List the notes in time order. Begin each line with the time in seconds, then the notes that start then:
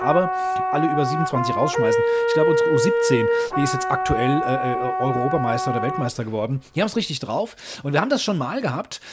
0.00 F#4
1.34 F4
1.74 A#4
3.52 F#4